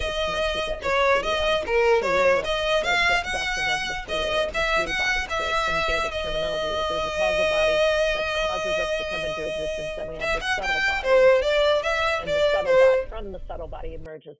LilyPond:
\new Staff \with { instrumentName = "violin" } { \time 4/4 \tempo 4 = 147 dis''2 cis''4 dis''4 | ais'4 cis''4 dis''4 f''4 | fis''2 dis''4 e''4 | fis''4 e''2 dis''4~ |
dis''1~ | dis''1~ | dis''4 e''8 fis''8 g''4 c''4 | d''4 e''4 d''4 c''4 | }